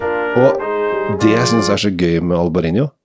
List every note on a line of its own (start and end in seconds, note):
0.00 0.60 A#3
0.00 0.59 D4
0.00 0.31 F4
0.00 0.57 A#4
0.33 0.62 G4
0.58 0.90 G#3
0.58 1.19 D#4
0.58 1.79 G#4
0.58 1.18 C5
0.91 1.21 G3
1.19 1.79 F3
1.19 1.79 F4
1.19 1.79 D5